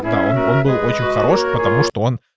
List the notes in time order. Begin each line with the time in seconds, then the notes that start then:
0.00 C#4 E4 G#4 E5
0.32 F#4 A#4
0.64 G#3 G#4 B4 D#5
0.99 F#4
1.28 A#3 A#4 C#5
1.57 F4 G#4